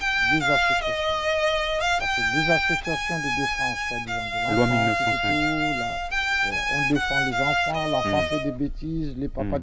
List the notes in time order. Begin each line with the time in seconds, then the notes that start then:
0.00 G5
0.40 F5
0.81 D#5
1.80 F5
2.00 G5
2.84 G#5
4.07 F5
6.10 G5
6.51 G#5
6.95 F#5
7.32 F5
7.74 D#5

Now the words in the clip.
les associations. Parce que les associations de défense, soi-disant, de l'enfant, Loi tout, tout, 1905. tout, la- euh, on défend les enfants, l'enfant Mm. fait des bêtises, les papas, Mm.